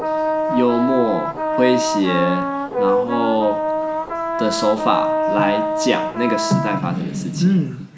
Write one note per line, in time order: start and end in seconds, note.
0.00 0.67 D#4
0.67 1.35 E4
1.36 2.03 D#4
2.03 2.71 C#4
2.73 3.06 B3
3.06 3.39 C#4
3.39 4.07 D#4
4.09 4.77 E4
4.77 6.13 D#4
6.14 6.82 E4